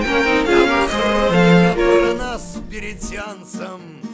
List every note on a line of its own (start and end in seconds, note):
0.00 0.24 A#3
0.00 0.25 C#4
0.00 0.47 A#4
0.00 0.43 G5
0.24 0.45 C4
0.24 0.47 D#4
0.45 0.88 C#4
0.45 0.68 F4
0.45 0.67 G#4
0.45 0.86 F5
0.67 0.90 G4
0.67 0.89 A#4
0.86 1.29 G#3
0.86 1.31 G#4
0.86 1.74 C5
0.86 1.30 D#5
1.29 1.72 F3
1.29 1.74 A4
1.29 1.76 F5
1.72 2.15 A#3
1.72 2.17 F4
1.72 2.17 A#4
1.72 2.21 C#5